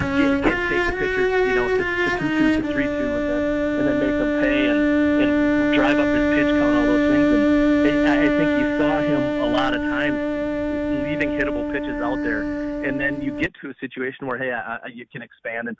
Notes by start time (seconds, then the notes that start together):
0.00 C#4
0.49 F4
0.92 F#4
1.79 F4
2.17 D#4
2.62 D4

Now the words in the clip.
get get take the pitcher, you know, to to two two to three two, and then and then make them pay and and drive up his pitch count, all those things. And I think you saw him a lot of times leaving hittable pitches out there, and then you get to a situation where hey, I, I, you can expand and